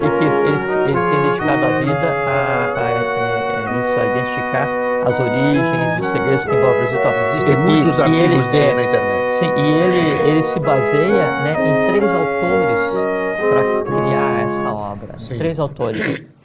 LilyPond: <<
  \new Staff \with { instrumentName = "trumpet" } { \time 4/4 \tempo 4 = 130 ais'2 cis''4 dis''4 | f''2 fis''2 | dis''2. fis''4 | gis''4 fis''4 e''2~ |
e''4 dis''2.~ | dis''2. e''4 | fis''4 dis''4 f''2 | dis''2 cis''2 | }
  \new Staff \with { instrumentName = "horn" } { \time 4/4 f'4 fis'4 gis'4 ais'8 c''8 | cis''1 | b'1~ | b'4 ais'4 b'4 cis''4 |
ais'4 b'2.~ | b'1 | ais'4 gis'2 ais'4~ | ais'4 gis'8 fis'8 f'2 | }
  \new Staff \with { instrumentName = "trombone" } { \time 4/4 cis'4. dis'8 f'4 fis'4 | gis'2 fis'2~ | fis'2. dis'4 | e'8 dis'8 cis'4 gis'4 fis'4~ |
fis'1~ | fis'2. gis'4 | cis'4 dis'4 cis'2~ | cis'4 c'4 gis2 | }
  \new Staff \with { instrumentName = "tuba" } { \time 4/4 ais8 gis8 fis4 f4 dis4 | cis4 cis'8 b8 ais2 | b1 | e4 fis4 gis4 ais4 |
fis4 b2.~ | b2 ais4 gis4 | ais4 c'4 cis'4 ais4 | fis4 gis4 cis2 | }
>>